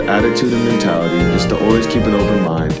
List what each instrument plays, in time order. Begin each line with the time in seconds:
0.00 cello G#3, viola D4, violin F4 A#4
0.47 cello G3, viola D#4, violin A#4 D#5
0.99 cello F3, viola G#4, violin C5 F5
1.26 violin D5
1.48 cello D#3, viola A#4, violin C#5 D#5
1.99 cello G#3, viola G#4, violin C5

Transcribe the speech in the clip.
attitude and mentality is to always keep an open mind